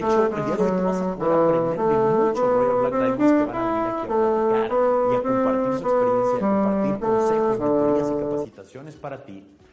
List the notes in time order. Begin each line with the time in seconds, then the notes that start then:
0.01 A3
0.30 G#3
0.57 F#3
1.19 E3
1.76 A3
2.34 B3
2.90 C4
3.17 D4
3.52 E4
4.08 A3
4.68 B3
5.22 C4
5.82 B3
6.39 G3
7.00 A3
7.57 D3